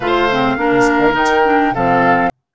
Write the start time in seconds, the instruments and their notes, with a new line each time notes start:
0.00 bassoon A3, clarinet F4, oboe C5, flute F5
0.31 clarinet C4
0.57 bassoon A#3, clarinet D4, oboe A#4
1.12 bassoon D#3, clarinet D#4, flute G5
1.44 clarinet D4
1.74 bassoon F3, clarinet C4, oboe A4, flute F5